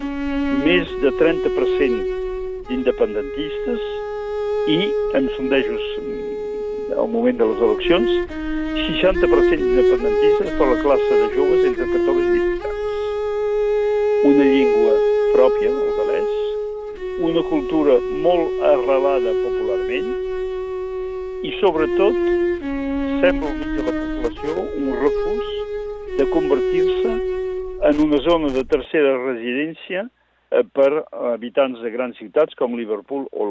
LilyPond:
\new Staff \with { instrumentName = "viola" } { \time 4/4 \tempo 4 = 69 cis'4 fis'2 gis'4~ | gis'1~ | gis'8 fis'8 f'8 dis'4 f'8 fis'8 gis'8 | dis'8 gis'8 fis'8 f'4 gis'4.~ |
gis'2.~ gis'8 fis'8~ | fis'1~ | fis'4 f'4 cis'4 dis'4 | gis'2 fis'2 | }